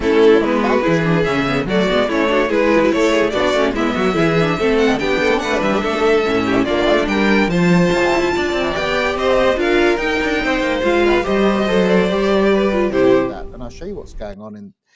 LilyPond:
<<
  \new Staff \with { instrumentName = "violin" } { \time 4/4 \tempo 4 = 144 a'4 b'2 e''4 | d''4 cis''4 b'4 cis''4 | d''4 e''2~ e''8 fis''8 | g''4 fis''8 e''2~ e''8 |
d''4 g''4 a''2~ | a''4 g''4 dis''4 f''4 | g''2 f''4 dis''4~ | dis''8 d''2~ d''8 c''4 | }
  \new Staff \with { instrumentName = "violin" } { \time 4/4 e'4. fis'8 gis'2 | fis'4 e'8 fis'8 gis'4 a'8 gis'8 | fis'4 e'8 fis'8 gis'4 a'4 | g'8 a'8 b'4 a'4. g'8 |
f'4 ais'4 c''2 | d''2 c''4 ais'4~ | ais'4 c''4. b'8 c''4~ | c''2 b'4 g'4 | }
  \new Staff \with { instrumentName = "viola" } { \time 4/4 cis'4 b4 e'8 d'8 cis'8 b8 | a8 b8 cis'8 d'8 e'2 | d'8 cis'8 b4 e'8 d'8 c'4 | d'2. cis'4 |
d'2 f'2~ | f'4 g'2 f'4 | dis'2 f'4 g'4 | a'4 g'4. f'8 e'4 | }
  \new Staff \with { instrumentName = "cello" } { \time 4/4 a4 gis4 e4 cis4 | fis8 gis8 a4 gis4 a4 | b8 a8 gis8 fis8 e4 a4 | b4 a8 g8 a4 a,4 |
ais8 a8 g4 f4 f'8 e'8 | d'8 c'8 b4 c'4 d'4 | dis'8 d'8 c'8 ais8 gis4 g4 | fis4 g2 c4 | }
>>